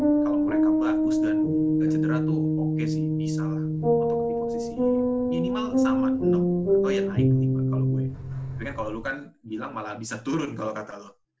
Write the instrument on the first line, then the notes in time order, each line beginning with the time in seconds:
tuba
0.00 D4
0.49 D#4
1.44 D#3
3.82 A#3
4.76 B3
5.71 C4
6.21 F3
6.65 G3
7.16 C3